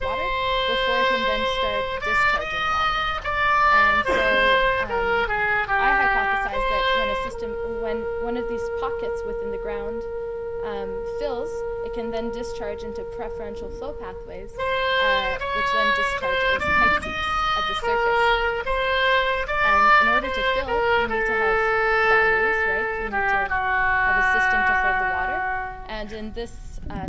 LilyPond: \new Staff \with { instrumentName = "oboe" } { \time 4/4 \tempo 4 = 74 c''2~ c''8 d''8 dis''4 | d''4 c''4 ais'8 gis'8 g'4 | c''4 ais'2.~ | ais'1~ |
ais'2 c''4 cis''4 | c''8 d''8 dis''4 ais'4 c''4 | d''4 c''8 ais'8 a'2~ | a'8 g'8 fis'2. | }